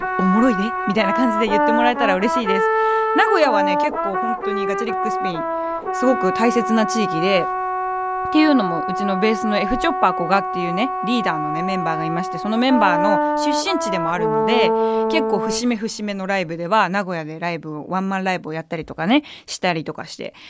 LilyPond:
\new Staff \with { instrumentName = "trombone" } { \time 4/4 \tempo 4 = 123 fis'2 e'4 d'4 | cis'8 e'8 a'2 d'4 | e'8 fis'8 g'4 fis'4 e'4 | fis'1~ |
fis'1~ | fis'1~ | fis'2 d'2 | e'4 a2. | }